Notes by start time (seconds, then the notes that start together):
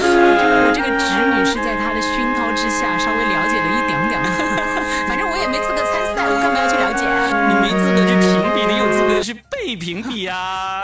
0.00 C#4 F4 G#4 F5
0.37 C4 D#4
0.76 A#3 C#4 A#4 G5
1.54 G#3 D#4 C5 G#5
5.36 G#4 D#5
6.15 C#4 C#5 F5
6.53 C4
6.91 A#3 C#4 F#5
7.29 G#3 F5
7.68 F#3 A#4 D#5
8.43 G#3 G#4 C5
8.84 F#4